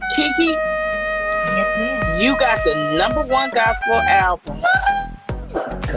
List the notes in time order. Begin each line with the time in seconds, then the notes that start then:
0.00 F#5
0.45 D#5
3.29 E5
3.56 F#5
3.81 G5